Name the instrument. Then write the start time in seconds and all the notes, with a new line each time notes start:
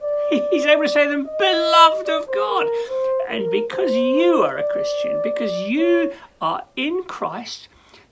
horn
0.00 D5
1.24 D#5
2.04 D5
2.27 C5
2.47 A#4
2.87 C5
3.29 A#4
3.70 C5
4.52 D5
5.75 C#5